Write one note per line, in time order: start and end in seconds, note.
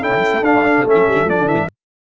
0.00 0.41 C#4
0.00 0.43 E4
0.00 1.67 A4
0.00 0.44 G5
0.41 0.83 D4
0.41 0.86 D4
0.41 0.85 F5
0.86 1.06 A3
0.86 1.27 C#4
0.86 1.29 E5
1.07 1.25 G3
1.25 1.45 F3
1.25 1.69 D4
1.25 1.48 D5
1.45 1.65 E3
1.45 1.69 E5